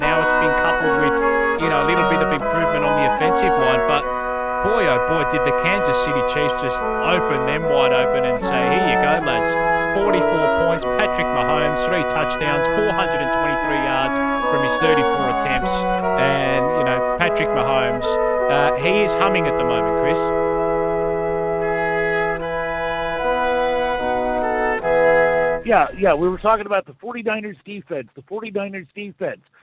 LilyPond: <<
  \new Staff \with { instrumentName = "flute" } { \time 4/4 \tempo 4 = 75 b'4 cis''4 dis''4 e''8 gis''8 | fis''8 e''8 dis''2.~ | dis''4. e''4 fis''4 gis''8~ | gis''8 e''4 dis''2 gis''8~ |
gis''2~ gis''8 fis''4. | e''8 dis''4 e''4 dis''4 e''8~ | e''1 | gis''4 fis''2 e''4 | }
  \new Staff \with { instrumentName = "oboe" } { \time 4/4 fis'4. gis'8 ais'4 b'4 | cis''4 b'2.~ | b'2~ b'8 a'4 gis'8~ | gis'8 ais'4 b'2~ b'8~ |
b'4. cis''2 b'8 | ais'8 b'2.~ b'8~ | b'2. gis'4 | b'2~ b'8 a'8 gis'4 | }
  \new Staff \with { instrumentName = "trombone" } { \time 4/4 dis'4 cis'4 fis'4 e'8 dis'8 | cis'8 fis'2.~ fis'8~ | fis'4. b4 cis'8 dis'8 e'8~ | e'4. fis'2 e'8~ |
e'2 dis'8 cis'4 fis'8~ | fis'4. gis'4 a'8 fis'8 gis'8~ | gis'1 | e'2 dis'4 b4 | }
  \new Staff \with { instrumentName = "bassoon" } { \time 4/4 b4 ais4 gis8 fis8 gis4 | ais4 b2.~ | b8 a4 gis4 fis4 e8~ | e8 d8 cis8 b,2 e8~ |
e8 e'8 dis'8 cis'8 b8 ais8 gis8 fis8~ | fis8 b4 gis4 b4 e8~ | e1~ | e4 b4 b,4 e4 | }
>>